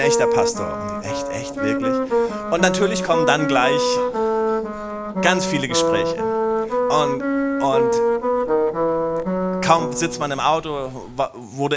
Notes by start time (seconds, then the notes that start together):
0.00 A#3
0.54 G#3
1.03 C#3
1.55 C#4
1.80 C4
2.09 A#3
2.28 G#3
2.57 F#3
3.09 B3
3.35 C#4
3.60 B3
4.12 A3
4.62 G#3
5.14 F#3
5.69 E3
6.16 A3
6.69 B3
7.17 C#4
7.71 A#3
8.20 B3
8.46 D#3
8.72 E3
9.24 F#3
9.76 B2